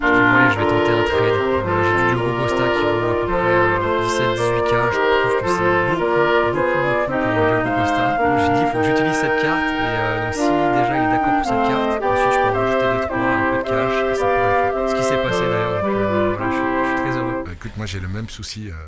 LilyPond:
<<
  \new Staff \with { instrumentName = "flute" } { \time 4/4 \tempo 4 = 110 ais'2 c''2 | d''2 c''2 | d''4 c''2 d''4 | c''8 d''8 dis''4 f''2 |
g''2. f''4 | g''4 f''8 dis''8 g''4 e''4 | c''4 e''4 f''4 e''4 | d''2 c''2 | }
  \new Staff \with { instrumentName = "oboe" } { \time 4/4 f'4 ais'2 a'4 | ais'2 a'4 c''4~ | c''8 ais'4. a'4 ais'4 | gis'4 g'4 c''4 ais'4~ |
ais'1~ | ais'4 c''4 d''4 c''4 | g'4 c''4 d''4 c''4~ | c''4 b'4 g'2 | }
  \new Staff \with { instrumentName = "clarinet" } { \time 4/4 d'4 f'4 g'4 f'4~ | f'1~ | f'4 g'4 f'2~ | f'4 dis'2 d'4 |
dis'2. f'4 | dis'8 d'8 c'4 g'2 | e'4 g'2. | a'4 g'8 f'8 e'2 | }
  \new Staff \with { instrumentName = "bassoon" } { \time 4/4 ais,8 c8 d4 dis8 c8 f8 f,8 | ais,8 c8 d8 dis8 f4 a4 | ais4 dis4 f4 ais4 | b4 c'8 ais8 gis4 ais4 |
dis2 dis'4 d'4 | dis'4 a4 b4 c'4 | c4 c'4 b4 c'4 | f4 g4 c2 | }
>>